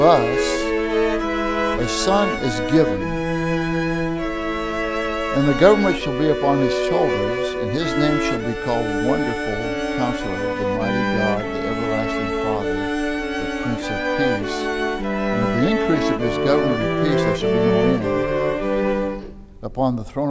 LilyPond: <<
  \new Staff \with { instrumentName = "violin" } { \time 4/4 \tempo 4 = 100 cis''4. dis''8 e''4 fis''4~ | fis''4 gis''2 e''4~ | e''4 fis''4 d''2~ | d''4 e''4 fis''2~ |
fis''2 g''4 e''4~ | e''4 fis''2 g''4 | fis''4 e''2 d''4~ | d''8 c''8 d''4 c''4 b'4 | }
  \new Staff \with { instrumentName = "violin" } { \time 4/4 gis'4 a'4 b'4 cis''4 | b'2. cis''4~ | cis''2 b'2~ | b'4 a'2.~ |
a'4 b'2 a'4~ | a'2. b'4 | fis'4 b'4 a'8 e'8 fis'4 | g'4 a'4 g'8 fis'8 g'4 | }
  \new Staff \with { instrumentName = "viola" } { \time 4/4 e'1 | dis'4 e'2.~ | e'4 cis'4 fis'2~ | fis'4 e'4 d'2~ |
d'2. cis'4~ | cis'4 d'2.~ | d'2 cis'4 a4 | e'4 a4 d'2 | }
  \new Staff \with { instrumentName = "cello" } { \time 4/4 cis'8 b8 a4 gis4 a4 | b4 e2 a4~ | a4 ais4 b2~ | b4 cis'4 d'2 |
cis'4 b4 g4 a4~ | a4 d'4 cis'4 b4 | a4 g4 a4 d4 | e4 fis4 d4 g4 | }
>>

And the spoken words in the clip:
us a son is given, and the government shall be upon his shoulders, and his name shall be called Wonderful Counselor, the Mighty God, the Everlasting Father, the Prince of Peace. And of the increase of his government and peace there shall be no end upon the throne